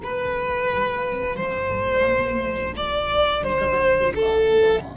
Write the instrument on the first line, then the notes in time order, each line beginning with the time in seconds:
violin
0.03 B4
1.36 C5
2.76 D5
3.43 C5
4.15 A4